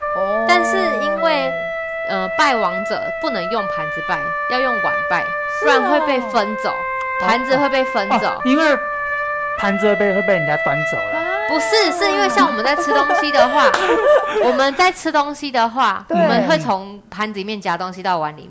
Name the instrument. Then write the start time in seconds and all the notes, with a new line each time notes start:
trumpet
0.00 D5
1.17 E5
3.56 D5
5.99 C5
8.38 D5
9.57 E5
11.98 D5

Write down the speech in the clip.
哦。但是因为呃拜王者不能用盘子拜，要用碗拜，不然会被分走，盘、哦、子会被分走。因为。盘子会被会被人家端走了，不是，是因为像我们在吃东西的话，我们在吃东西的话，我们会从盘子里面夹东西到碗里面。